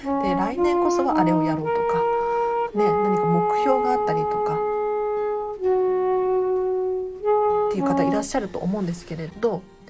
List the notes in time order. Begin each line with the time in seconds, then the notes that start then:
0.00 C#4
0.53 F4
1.07 D#4
1.61 A#4
2.72 G#4
5.56 F#4
7.20 G#4
7.74 C#4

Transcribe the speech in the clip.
で、来年こそはあれをやろうとか、ね、何か目標があったりとか、っていう方いらっしゃると思うんですけれど